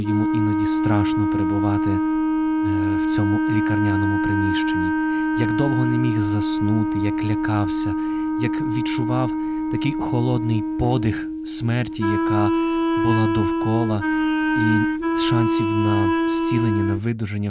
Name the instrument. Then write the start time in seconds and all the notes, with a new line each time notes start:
clarinet
0.00 D#4
11.99 E4
13.99 D#4
14.99 E4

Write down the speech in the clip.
йому іноді страшно перебувати. Е, в цьому лікарняному приміщенні, як довго не міг заснути, як лякався, як відчував такий холодний подих смерті, яка була довкола, і шансів на зцілення, на видуження